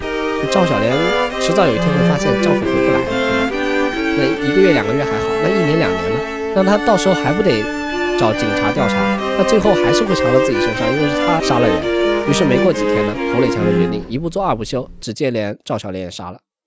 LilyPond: <<
  \new Staff \with { instrumentName = "violin" } { \time 4/4 \tempo 4 = 137 dis''2 f''4 dis''8 d''8~ | d''2 c''4 f''4 | g''2 fis''4 e''4~ | e''2. fis''4~ |
fis''4 a''2 g''4 | f''4 dis''4 d''4 c''4 | g''4. f''8 dis''4 d''4 | dis''8 d''8 c''4 ais'4 gis'4 | }
  \new Staff \with { instrumentName = "violin" } { \time 4/4 ais'4 c''4 d''4 c''4~ | c''4 b'4 g'4 c''4 | g'4 a'2.~ | a'1~ |
a'2 d''2 | b'4 c''4 b'4 c''4 | b'8 c''8 d''4 g'8 a'8 ais'4~ | ais'4 gis'4 f'2 | }
  \new Staff \with { instrumentName = "viola" } { \time 4/4 g'2 gis'4 g'4 | gis'4 g'8 f'8 e'4 c'4 | d'4 e'4 d'4 cis'4~ | cis'2. d'4~ |
d'2 f'4 d'4 | g'2 f'4 g'4 | f'8 dis'8 d'4 dis'4 f'4 | g'8 f'8 dis'4 cis'4 c'4 | }
  \new Staff \with { instrumentName = "cello" } { \time 4/4 dis'4 c'4 b4 c'4 | f4 g4 c4 a4 | b4 cis'4 d'4 a4~ | a2. d'4~ |
d'2. b4 | g4 c'4 d'4 dis'4 | d'8 c'8 b4 c'4 ais8 gis8 | g4 gis4 ais4 f4 | }
>>